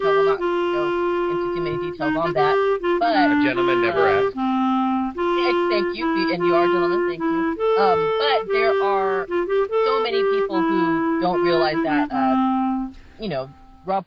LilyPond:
\new Staff \with { instrumentName = "clarinet" } { \time 4/4 \tempo 4 = 149 g'4 f'2.~ | f'4 dis'8 f'16 g'4~ g'16 f'8 dis'16 d'16~ | d'8. f'4 g'4 c'4~ c'16~ | c'8. f'2 e'4 f'16~ |
f'4.~ f'16 e'4 a'4~ a'16~ | a'4 g'2 f'8 g'8 | a'4 g'4 e'2 | f'4 e'8 d'8 c'2 | }